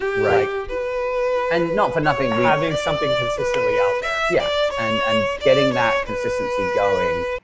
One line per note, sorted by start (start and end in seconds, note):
0.00 0.67 G4
0.68 2.03 B4
2.03 2.70 C#5
2.70 3.37 D5
3.37 4.02 B4
4.02 4.35 E5
4.39 4.70 D5
4.70 5.37 C#5
5.40 5.71 D5
5.71 6.05 C#5
6.06 7.39 B4